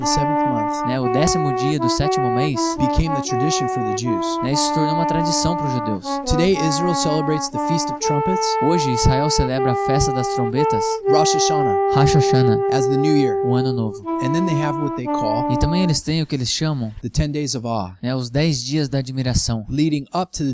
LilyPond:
\new Staff \with { instrumentName = "saxophone" } { \time 4/4 \tempo 4 = 120 d'2 fis'4. e'8 | fis'4 e'8 d'8 cis'8 fis'4. | e'4 d'2. | cis'8 b8 cis'2 d'4 |
a'2. g'4~ | g'4 a'4 g'2~ | g'1 | e'2 d'2 | }